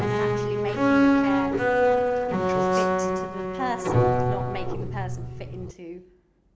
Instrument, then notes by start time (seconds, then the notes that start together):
double bass
0.00 G#3
0.74 C#4
1.58 B3
2.31 F#3
3.93 B2